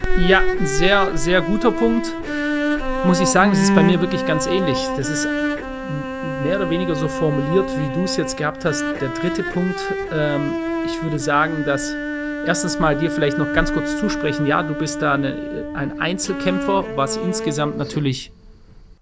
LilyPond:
\new Staff \with { instrumentName = "cello" } { \time 4/4 \tempo 4 = 107 fis'4 g'4 e'2 | d'4 c'4 g4 c'4~ | c'4 d'4 c'2~ | c'2.~ c'8 d'8 |
e'8. f'16 g'4 e'2 | d'1~ | d'1~ | d'4 cis'4 a2 | }